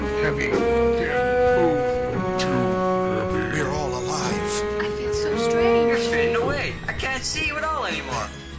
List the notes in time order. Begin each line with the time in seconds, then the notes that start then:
0.00 G#3
0.56 A#3
1.07 B3
2.15 F#3
4.29 G#3
5.33 A#3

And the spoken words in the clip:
heavy. Can't move. Too heavy. We're all alive. I feel so strange. You're fading away. I can't see you at all anymore.